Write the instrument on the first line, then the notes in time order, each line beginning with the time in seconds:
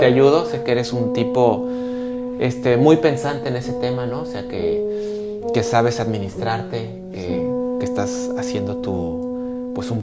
tuba
0.00 A#3
0.90 B3
2.71 A#3
3.63 B3
4.54 G#3
5.41 A#3
6.34 F#3
7.27 B3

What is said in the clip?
te ayudo, sé que eres un tipo este, muy pensante en ese tema, ¿no? O sea, que, que sabes administrarte, que, que estás haciendo tu, pues un